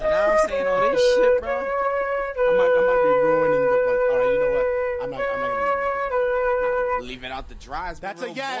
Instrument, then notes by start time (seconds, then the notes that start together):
flute
0.00 D#5
0.49 C#5
0.93 B4
1.45 C#5
2.35 B4
5.16 C#5
6.10 B4